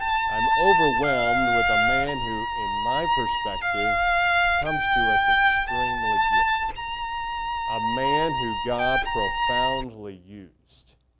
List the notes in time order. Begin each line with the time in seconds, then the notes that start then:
0.00 A5
1.03 F5
2.07 A#5
3.61 F5
4.65 G5
5.67 A5
6.76 A#5
8.78 G5
9.04 A#5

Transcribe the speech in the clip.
I'm overwhelmed with a man who, in my perspective, comes to us extremely gifted. A man who God profoundly used